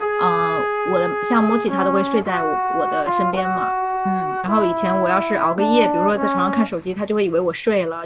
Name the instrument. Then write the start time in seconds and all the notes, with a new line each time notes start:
trombone
0.00 G#4
1.68 C#4
2.25 F#4
3.06 F4
3.36 F#4
4.47 E4
5.57 D4
6.14 C#4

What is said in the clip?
呃，我的像 Mochi，，它都会睡在我我的身边嘛。嗯，然后以前我要是熬个夜，比如说在床上看手机，它就会以为我睡了。